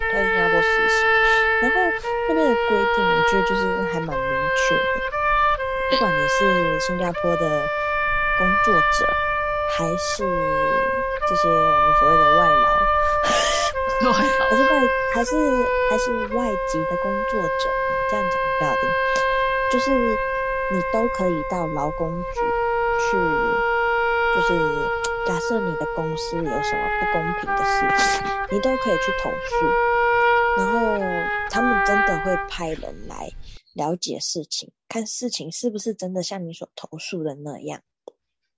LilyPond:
\new Staff \with { instrumentName = "oboe" } { \time 4/4 \tempo 4 = 59 a'2 ais'2 | c''4 d''8 c''4. d''4~ | d''2 c''4 d''4~ | d''4. c''4. b'4 |
c''1~ | c''2 ais'2~ | ais'2 gis'4 g'4 | c''4 ais'4. gis'8 g'4 | }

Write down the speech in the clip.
他在新加坡实习，然后那边的规定，我觉得就是还蛮明确的。不管你是新加坡的工作者，还是这些我们所谓的外劳，外劳还是外还是还是外籍的工作者啊，这样讲比较好听。就是你都可以到劳工局去，就是假设你的公司有什么不公平的事情，你都可以去投诉。然后他们真的会派人来了解事情，看事情是不是真的像你所投诉的那样。